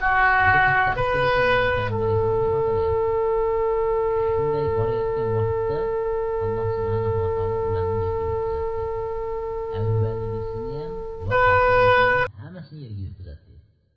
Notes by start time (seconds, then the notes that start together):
0.00 F#4
0.96 B4
1.90 A4
11.30 B4